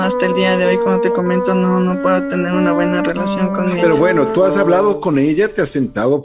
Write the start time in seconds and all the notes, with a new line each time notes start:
0.00 B3
0.61 A#3
1.22 B3
1.87 C#4
2.51 D4
3.14 G3
3.75 A3
4.38 D3